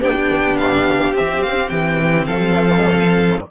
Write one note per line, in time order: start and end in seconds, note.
0.00 1.12 B3
0.00 1.14 D4
0.00 2.26 G4
0.00 0.56 G5
0.56 1.13 F5
1.12 1.69 C4
1.12 3.41 C4
1.12 1.42 E5
1.42 1.68 F5
1.68 2.26 E3
1.68 2.25 G5
2.25 3.40 F3
2.25 3.40 A4
2.25 3.39 F5